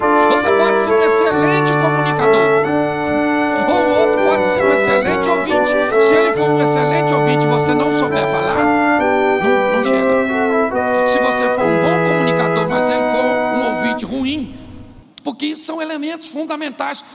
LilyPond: <<
  \new Staff \with { instrumentName = "trumpet" } { \time 4/4 \tempo 4 = 137 d''2 cis''4 d''4~ | d''4 e''4 fis''2~ | fis''4. g''8 fis''8 e''4 fis''8 | e''8 d''4 e''4 fis''4.~ |
fis''2~ fis''8 g''4 f''8~ | f''8 g''2 e''4.~ | e''8 dis''2 e''4.~ | e''4 fis''2. | }
  \new Staff \with { instrumentName = "horn" } { \time 4/4 a'4 ais'4 a'2~ | a'1~ | a'8 b'2. ais'8~ | ais'8 fis'8 d'8 a'2~ a'8~ |
a'1~ | a'8 g'4 b'4 c''4 a'8~ | a'8 b'2.~ b'8~ | b'1 | }
  \new Staff \with { instrumentName = "trombone" } { \time 4/4 f'4 e'2 fis'4~ | fis'4 cis'4 d'2~ | d'2~ d'8 cis'8 b8 cis'8~ | cis'8 d'8 g'8 cis'4 d'4.~ |
d'2~ d'8 e'4 d'8~ | d'4. g'2 fis'8 | e'8 fis'2 gis'4.~ | gis'4 dis'2. | }
  \new Staff \with { instrumentName = "tuba" } { \time 4/4 d'4 g4 a4 d4~ | d4 a4 d'2 | cis'8 b8 a8 g8 fis8 g4 fis8~ | fis8 b4 a4 d4.~ |
d4. d'4 cis'4 d'8~ | d'8 b4 g4 c'4.~ | c'8 b2 e4.~ | e4 b2. | }
>>